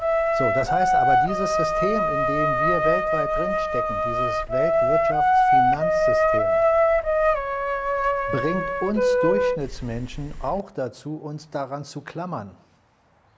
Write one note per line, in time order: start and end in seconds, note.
0.00 0.64 E5
0.65 1.26 F#5
1.26 4.46 D#5
4.48 5.11 E5
5.11 5.75 F#5
5.78 6.38 D#5
6.38 7.02 E5
7.03 7.34 D#5
7.34 8.94 C#5
8.95 9.59 B4